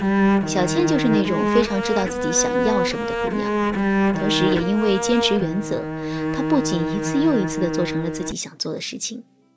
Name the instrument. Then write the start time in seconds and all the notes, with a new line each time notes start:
cello
0.00 G3
0.41 D#3
1.25 G#3
1.64 A#3
2.08 B3
2.91 A#3
3.31 G#3
3.75 G3
4.14 D#3
4.58 A#3
5.40 D#3